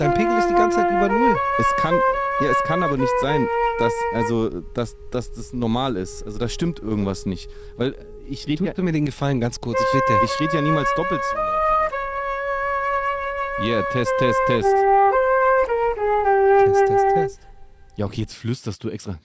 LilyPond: \new Staff \with { instrumentName = "flute" } { \time 4/4 \tempo 4 = 111 f'2 ais'8 cis''4 c''8 | cis''4. b'8 ais'2 | gis'1~ | gis'1~ |
gis'2 c''4 cis''4~ | cis''4 dis''4 cis''2~ | cis''2 c''4 g'4 | c''4 ais'8 gis'8 g'2 | }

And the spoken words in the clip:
Dein Pegel ist die ganze Zeit über Null. es kann, ja, es kann aber nicht sein, dass, also, dass, dass das normal ist. Also da stimmt irgendwas nicht. Weil äh, ich rede ja, Tut mir den Gefallen ganz kurz, ich, bitte. ich rede ja niemals doppelt so laut wie du. Yeah, Test, Test, Test. Test, Test, Test. Ja, okay, jetzt flüsterst du extra.